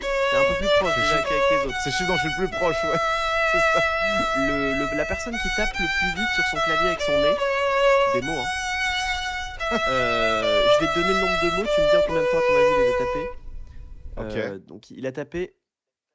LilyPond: \new Staff \with { instrumentName = "violin" } { \time 4/4 \tempo 4 = 144 cis''4. d''8 e''4 cis''4 | fis''2 e''2~ | e''1~ | e''8. fis''4 g''4 fis''4 e''16~ |
e''8. d''4 cis''2 fis''16~ | fis''2. e''4~ | e''4 d''4 e''2 | d''4 b'2. | }